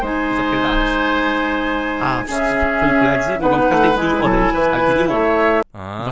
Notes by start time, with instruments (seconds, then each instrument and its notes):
0.00 bassoon G#3, clarinet D#4, oboe C5, flute G#5
2.26 bassoon C#3, clarinet C#4, oboe G#4, flute E5
2.84 bassoon C#4
3.39 bassoon B3, clarinet D#4, oboe B4, flute F#5
3.69 bassoon A3
3.95 bassoon G#3, clarinet E4, flute G#5
4.23 bassoon F#3, oboe A4
4.53 bassoon E3, oboe B4
5.05 bassoon A3, oboe C#5, flute E5